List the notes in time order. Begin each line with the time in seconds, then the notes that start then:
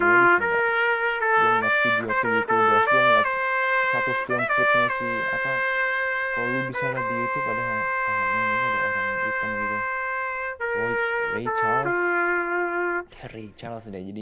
0.00 F4
0.40 A#4
1.20 A4
1.61 D5
2.08 C5
2.24 A#4
2.48 A4
2.86 D5
3.24 C5
4.29 D5
4.38 E5
4.48 D5
4.88 C5
6.73 B4
6.96 C5
10.59 A#4
11.45 A4
11.84 F4